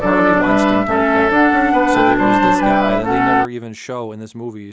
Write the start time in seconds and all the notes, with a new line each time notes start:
0.00 F#3 D4 A4 D5
0.41 G3 B4 E5
0.86 A3 C#4 A4
1.29 D4 F#5
1.52 C#4
1.72 B3 B4
1.92 A3 G5
2.18 G3 C5 A5
2.40 F#3
2.57 G3 B4 G5
2.81 E5
3.01 A3 C#4 A4 F#5